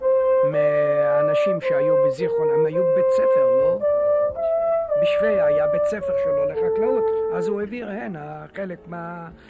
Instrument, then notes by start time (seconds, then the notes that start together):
horn
0.00 C5
0.52 D5
1.62 C5
2.18 A#4
2.71 C5
3.80 D5
4.35 E5
4.89 D5
5.98 C#5
6.53 A4